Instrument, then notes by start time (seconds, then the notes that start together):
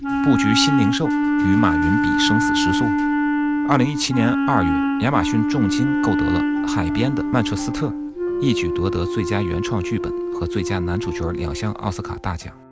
clarinet
0.00 C#4
0.99 D4
4.05 C#4
5.08 D4
8.12 F4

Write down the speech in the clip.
布局新零售与马云比生死时速。二零一七年二月，亚马逊重金购得了《海边的曼彻斯特》，一举夺得最佳原创剧本和最佳男主角两项奥斯卡大奖。